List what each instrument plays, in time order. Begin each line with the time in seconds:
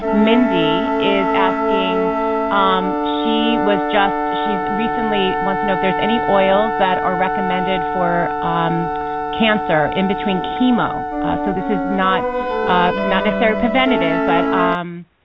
0.00 bassoon A3, clarinet C#4, oboe A4, flute E5
2.77 clarinet D4, bassoon D4, flute F#5
4.60 bassoon D3
11.10 bassoon D4
11.55 bassoon C#4
12.00 bassoon B3, oboe B4
12.48 bassoon A3
12.93 bassoon G3, flute E5
13.83 bassoon A3, clarinet C#4, oboe A4
14.31 oboe E4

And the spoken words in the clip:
Mindy is asking, um, she was just, she's recently wants to know if there's any oils that are recommended for um, cancer in between chemo. Uh, so this is not, uh, not necessarily preventative, but um,